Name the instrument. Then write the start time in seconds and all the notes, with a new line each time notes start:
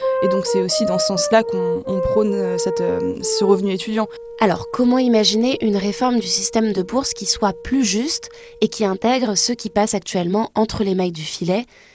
horn
0.00 C5
0.44 A#4
0.69 D#5
1.14 D5
1.38 A#4
1.84 C5
2.25 A#4
3.19 A4
3.64 A#4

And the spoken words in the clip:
Et donc c'est aussi dans ce sens-là qu'on prône ce revenu étudiant. Alors, comment imaginer une réforme du système de bourse qui soit plus juste et qui intègre ceux qui passent actuellement entre les mailles du filet?